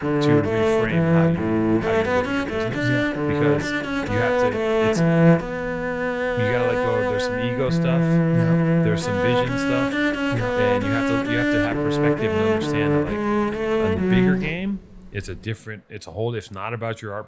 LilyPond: \new Staff \with { instrumentName = "cello" } { \time 4/4 \tempo 4 = 133 d4 a4 e4 a,4 | a8 b8 cis'8 a8 d'4 d4 | d'8 cis'8 b4 a4 e4 | b1~ |
b4 e2. | b4 cis'4 d'8 cis'8 b4 | cis'4 d'4 d4 a4 | d4 gis4 a4 fis4 | }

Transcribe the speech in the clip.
to reframe how you how you look at your business. Yeah. Because you have to. It's you got to let go of. There's some ego stuff. yeah There's some vision stuff yeah. And you have to you have to have perspective and understand that like on the bigger game it's a different it's a whole it's not about your art